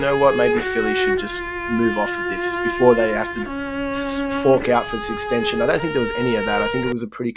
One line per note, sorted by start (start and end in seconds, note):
0.00 0.58 G#4
0.60 1.17 F#4
1.17 3.45 F4
3.45 4.60 C#4
4.62 5.77 G#4
5.77 6.92 A#4